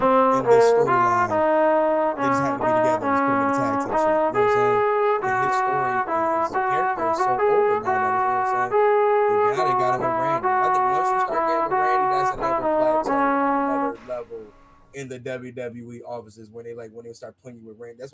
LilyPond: \new Staff \with { instrumentName = "trombone" } { \time 4/4 \tempo 4 = 138 c'4 ais4 f'4 dis'4~ | dis'4 cis'4 dis'4 cis'4~ | cis'4 dis'4 gis'2 | fis'2 e'4 fis'4 |
e'8 fis'8 gis'4 fis'2 | gis'2 fis'4 e'4 | fis'2 e'4 fis'4~ | fis'8 e'8 dis'4 cis'2 | }